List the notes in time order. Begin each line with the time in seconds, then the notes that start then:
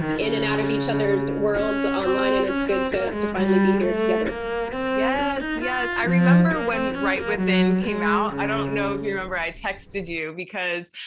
0.00 D#3
0.20 C#3
1.58 C#4
2.03 C4
2.47 C#4
2.69 C4
2.94 A#3
3.12 G#3
3.37 G3
3.81 A3
4.28 A#3
4.72 C4
5.19 C#4
5.40 D#4
5.61 F4
6.05 F3
6.52 A#3
6.72 C4
6.94 C#4
7.18 A#3
7.37 F#3
7.85 G#3
8.28 C#3